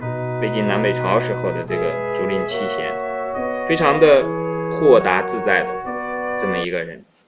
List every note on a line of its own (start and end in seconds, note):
0.00 1.68 B2
0.00 1.67 D#4
0.00 1.68 F#4
0.00 1.67 B4
1.68 2.49 G#3
1.68 2.51 G#4
1.68 2.48 B4
1.68 3.34 E5
2.48 3.32 A#3
2.48 4.18 F#4
2.48 3.73 C#5
3.34 4.18 B3
3.34 4.17 D#5
3.75 5.00 B4
4.18 5.01 E3
4.18 4.99 G#4
4.18 5.85 C#5
4.99 5.84 F#3
4.99 6.64 F#4
4.99 5.83 A#4
5.84 6.64 B3
5.84 6.64 B4
5.84 6.64 D5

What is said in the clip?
魏晋南北朝时候的这个竹林七贤，非常的豁达自在的这么一个人，